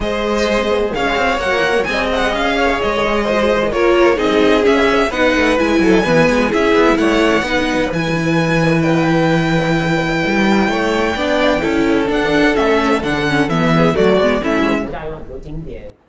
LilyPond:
<<
  \new Staff \with { instrumentName = "violin" } { \time 4/4 \tempo 4 = 129 dis''2 f''4 fis''4 | gis''8 fis''8 f''4 dis''2 | cis''4 dis''4 e''4 fis''4 | gis''2 e''4 fis''4~ |
fis''4 gis''2 g''4~ | g''1~ | g''2 fis''4 e''4 | fis''4 e''4 d''4 e''4 | }
  \new Staff \with { instrumentName = "violin" } { \time 4/4 c''2 cis''2 | dis''4. cis''4. c''4 | ais'4 gis'2 b'4~ | b'8 a'8 b'4 gis'4 cis''4 |
b'1~ | b'2. cis''4 | d''4 a'2.~ | a'4. gis'8 fis'4 e'4 | }
  \new Staff \with { instrumentName = "viola" } { \time 4/4 gis'2. ais'4 | gis'1 | f'4 dis'4 cis'4 dis'4 | e'4 b4 e'2 |
dis'4 e'2.~ | e'1 | d'4 e'4 d'4 cis'4 | d'8 cis'8 b4 a8 b8 cis'4 | }
  \new Staff \with { instrumentName = "cello" } { \time 4/4 gis2 cis'8 c'8 ais4 | c'4 cis'4 gis2 | ais4 c'4 cis'4 b8 a8 | gis8 fis8 e8 gis8 cis'8 b8 a4 |
b4 e2.~ | e2 g4 a4 | b4 cis'4 d'4 a4 | d4 e4 fis8 gis8 a8 gis8 | }
>>